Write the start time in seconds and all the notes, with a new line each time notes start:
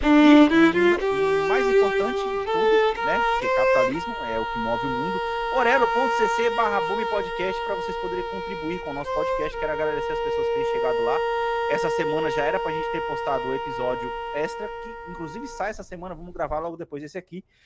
0.02 D4
0.50 E4
0.73 F4
1.00 G4
2.45 A4
2.95 A#4
3.42 C5
3.93 A#4
9.04 C5
9.51 A#4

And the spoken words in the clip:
E mais importante de tudo, né? Porque capitalismo é o que move o mundo. Orelo.cc barra Podcast para vocês poderem contribuir com o nosso podcast. Quero agradecer as pessoas que têm chegado lá. Essa semana já era para a gente ter postado o episódio extra, que inclusive sai essa semana. Vamos gravar logo depois desse aqui.